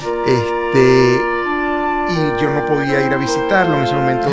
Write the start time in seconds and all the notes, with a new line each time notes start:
0.00 A#3 F4 D5 A#5
1.43 D4 A5
2.13 A#3 G5
2.86 C4 E4 C5
3.25 A#3
3.57 A3 F4 F5